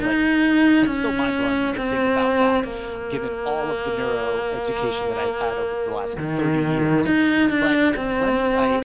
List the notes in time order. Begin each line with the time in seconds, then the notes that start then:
0.00 D#4
0.86 C#4
1.76 C4
2.64 A#3
6.17 D#3
7.05 D#4
7.50 D4
7.96 C4